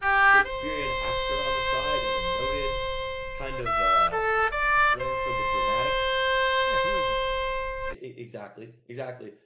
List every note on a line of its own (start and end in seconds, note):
0.01 0.44 G4
0.44 3.62 C5
3.64 4.10 E5
4.11 4.51 A4
4.51 4.96 D5
4.98 7.94 C5